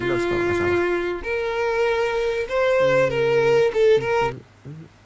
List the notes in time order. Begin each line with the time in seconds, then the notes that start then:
0.00 F4
1.23 A#4
2.49 C5
3.09 A#4
3.73 A4
4.00 A#4